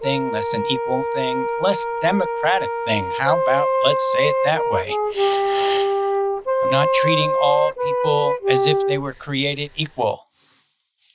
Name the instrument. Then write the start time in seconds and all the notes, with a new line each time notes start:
saxophone
0.00 A#4
3.23 C5
4.52 A#4
4.85 G#4
5.12 G4
6.45 C5
7.76 B4
8.40 G4